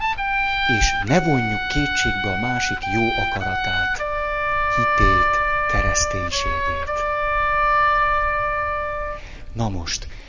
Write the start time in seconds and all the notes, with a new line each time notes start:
0.00 A5
0.17 G5
1.07 F#5
2.81 G5
3.39 F#5
3.98 D5
6.31 C#5
6.86 D5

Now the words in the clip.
és ne vonjuk kétségbe a másik jó akaratát, hitét, kereszténységét. Na most,